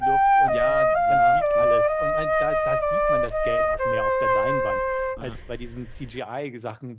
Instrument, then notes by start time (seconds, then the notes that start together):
flute
0.00 G5
0.47 D#5
0.94 F5
1.41 D5
1.88 D#5
2.80 D5
3.30 D#5
3.78 C5